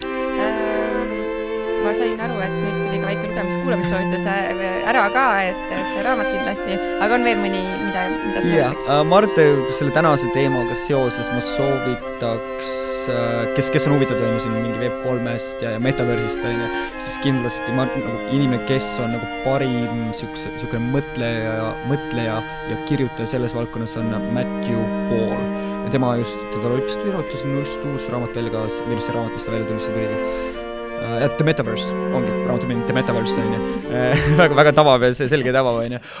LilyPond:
<<
  \new Staff \with { instrumentName = "violin" } { \time 4/4 \tempo 4 = 55 c''2 g''4 a''4 | ais''4 a''8 g''8 f''4 g''8 gis''8 | ais''4 a''4 g''8 f''8 e''4~ | e''2~ e''8 f''8 g''8 gis''8~ |
gis''8 f''2 g''4.~ | g''2 dis''2 | c''2 ais'4 c''4 | d''4 c''4 ais'4 a'4 | }
  \new Staff \with { instrumentName = "violin" } { \time 4/4 g'4 a'4 c''2 | d''4 c''4. ais'4. | c''2 d''4 c''4~ | c''2~ c''8 gis'8 ais'8 c''8~ |
c''4. ais'2~ ais'8~ | ais'1 | gis'4 f'2.~ | f'4 fis'4 g'4 fis'4 | }
  \new Staff \with { instrumentName = "viola" } { \time 4/4 e'4. f'8 g'4 f'4~ | f'4 dis'4 f'4 dis'8 f'8 | g'4 f'4 d'4 g'4~ | g'2~ g'8 f'4 dis'8~ |
dis'4. d'4 dis'4.~ | dis'1~ | dis'2 d'4 c'4 | ais4 a4 ais8 c'8 d'4 | }
  \new Staff \with { instrumentName = "cello" } { \time 4/4 c'8 b8 a4 e4 f4 | ais4 c'4 d'4 dis'4 | e'4 f'4 b4 c'4~ | c'2~ c'8 cis'4 c'8 |
ais8 gis4 ais4 dis4.~ | dis2 g2 | gis4 a4 ais4 a4 | ais4 fis4 g4 d4 | }
>>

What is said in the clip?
Um ma sain aru, et nüüd tuli ka väike lugemis-kuulamissoovitus äh, ära ka, et, et see raamat kindlasti, aga on veel mõni, mida, mida sa yeah, soovitaks uh,? ma arvan, et selle tänase teemaga seoses ma soovitaks kes, kes on huvitatud, on ju, siin mingi Web3-st ja, ja Metaverse'ist, on ju, siis kindlasti ma arvan, nagu inimene, kes on nagu parim niisuguse, niisugune mõtleja, mõtleja ja kirjutaja selles valdkonnas, on Matthew Paul. ja tema just, tal oli vist, siin just uus raamat välja ka, või noh, see raamat, mis ta välja tuli, see tuli jah, The Metaverse ongi raamatu nimi, The Metaverse on ju äh, väga, väga tavav ja selge tava on ju,